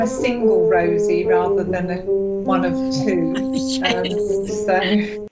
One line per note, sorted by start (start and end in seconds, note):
0.00 0.21 C4
0.21 0.40 B3
0.40 0.81 A3
0.81 1.21 G#3
1.24 1.43 A3
1.43 1.63 G3
1.66 2.05 F#3
2.05 2.45 G3
2.45 3.87 C4
3.87 4.08 A#3
4.08 4.26 G#3
4.26 4.46 G3
4.48 5.28 G#3